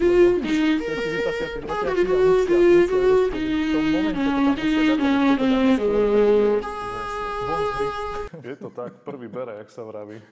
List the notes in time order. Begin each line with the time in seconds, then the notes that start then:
0.00 F4
0.43 D#4
0.80 A#4
1.68 G#4
1.87 F#4
1.95 F4
2.05 F#4
2.47 F4
2.88 F#4
3.33 D#4
4.13 C#4
4.57 D#4
4.98 C#4
5.37 C4
5.77 G#3
6.62 G#4